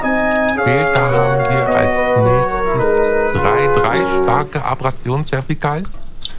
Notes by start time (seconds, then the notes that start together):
0.00 C4 D#4 D#5 G#5
0.54 C#4 G#4 C#5 F5
1.08 A#3 F#4 F#5
1.38 F5
1.66 B3 D#5
1.94 B4
2.21 F#3 C#5
2.50 A#4
2.65 E4
2.78 G#3 D#4 B4
3.33 C#3 F4 G#4
3.89 F#3 C#4 F#4 A#4